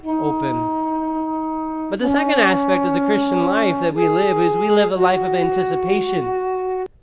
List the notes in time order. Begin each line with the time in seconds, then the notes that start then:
0.00 D#4
1.96 C#4
3.92 G#4
4.91 F#4